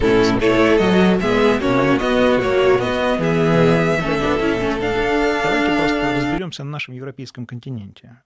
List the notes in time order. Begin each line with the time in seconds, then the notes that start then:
0.00 A2 C#4 E4 A4
0.39 A3 E4 A4 C#5
0.77 F#3 F#4 D#5
1.20 G#3 B3 G#4 E5
1.59 A#3 C#4 F#4 C#5
1.98 B3 D#5
2.39 F#3 A#3 C#5
2.79 B3 D#5
3.18 E3 G#4 E5
3.99 A3 C#4 A4
4.19 B3 D4
4.40 C#4 E4
4.58 A3 C#4
4.80 D4 F5